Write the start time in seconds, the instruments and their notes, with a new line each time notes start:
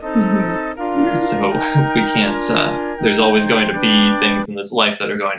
0.00 bassoon C4, clarinet D#4, oboe A4, flute D#5
0.75 bassoon D4, clarinet F4, oboe A#4, flute F5
1.47 clarinet D#4, bassoon D#4, flute G5
2.23 bassoon D4, clarinet F4, flute G#5
2.96 clarinet D#4, bassoon D#4, flute G5
3.36 oboe C5
3.72 bassoon B3, clarinet D4, oboe D5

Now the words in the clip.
Mm-hmm. So we can't, uh, there's always going to be things in this life that are going